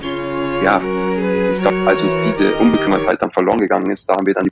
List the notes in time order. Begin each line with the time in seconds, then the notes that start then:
0.00 C#3 C#4 F4 C#5
0.78 F#3 F#4 A#4
1.15 G#4 B4
1.57 F#4 A#4 C#5
1.96 E3
2.35 D#3 G4 D#5
2.93 C#5